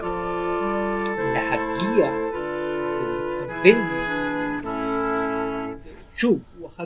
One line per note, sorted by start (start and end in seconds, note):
0.00 0.59 F3
0.00 1.15 F4
0.00 3.47 A4
0.00 1.16 D5
0.59 1.17 G3
1.16 2.32 A3
1.16 2.31 E4
1.16 2.31 C5
2.31 3.47 D3
2.31 3.47 F4
2.31 4.62 B4
3.47 4.62 E3
3.47 4.06 E4
3.47 4.62 G#4
4.06 4.63 D4
4.62 5.77 A2
4.62 5.78 C#4
4.62 5.79 E4
4.62 5.78 A4